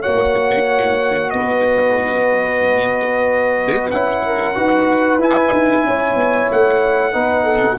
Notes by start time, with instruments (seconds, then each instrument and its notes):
0.00 tuba A#3, trombone F#4, horn C#5, trumpet F#5
1.30 tuba B3, horn B4, trumpet D#5
3.90 tuba C#4, trombone E4, trumpet F#5
4.25 horn A#4
4.54 tuba D#4, trombone F#4, horn B4
5.17 tuba E4, trombone E4, trumpet G#5
5.52 tuba D#4
5.83 tuba C#4, horn C#5
6.15 tuba B3
6.51 tuba A3, trumpet F#5
7.12 tuba B3, trombone D#4, horn B4
7.43 horn A4